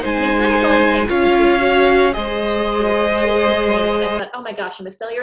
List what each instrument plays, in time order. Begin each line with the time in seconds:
0.00 cello G#3, viola D#4, violin C5 G#5
1.08 cello C#4, viola F4, violin C#5 F5
1.59 viola F#4
2.12 cello G#3, viola G#4, violin C5 D#5